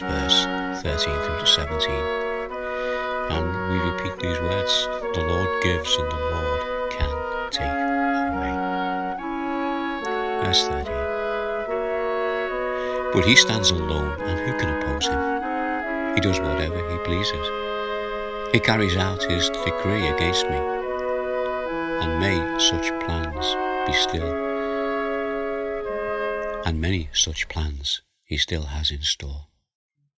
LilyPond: <<
  \new Staff \with { instrumentName = "flute" } { \time 4/4 \tempo 4 = 72 fis''4 e''2 dis''4 | cis''4 dis''4 cis''4 dis''4~ | dis''4 f''4 fis''4 gis''4 | fis''4 e''2 dis''4 |
cis''4 b'4 fis''4 e''4 | dis''2. e''4 | fis''4 dis''4 gis''2 | fis''4 e''2 dis''4 | }
  \new Staff \with { instrumentName = "oboe" } { \time 4/4 ais'4 b'4 cis''4 b'4 | ais'4 b'4 cis''4 b'4~ | b'8 ais'8 gis'4 ais'4 cis''4~ | cis''4 b'4 cis''4. b'8~ |
b'8 ais'8 gis'4 fis'8 gis'4 ais'8 | c''2. cis''4~ | cis''4 b'2. | c''4 cis''2 c''4 | }
  \new Staff \with { instrumentName = "clarinet" } { \time 4/4 cis'4 gis'4 fis'2~ | fis'1~ | fis'4 cis'2 e'4 | fis'4 gis'4 fis'2~ |
fis'4 dis'4 cis'8 dis'8 e'8 fis'8 | gis'1 | fis'2 e'2 | fis'4 gis'2. | }
  \new Staff \with { instrumentName = "bassoon" } { \time 4/4 fis4 gis4 ais4 b4 | fis4 b4 ais4 b4~ | b4 cis'4 fis4 cis'4 | a4 gis4 ais4 b4 |
fis4 gis4 ais8 c'8 cis'4 | gis2. cis'8 b8 | ais4 b4 e4 e'4 | dis'4 cis'2 gis4 | }
>>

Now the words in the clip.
verse 13 through to 17. And we repeat these words The Lord gives, and the Lord can take away. Verse 13. But he stands alone, and who can oppose him? He does whatever he pleases. He carries out his decree against me and may such plans be still. And many such plans he still has in store.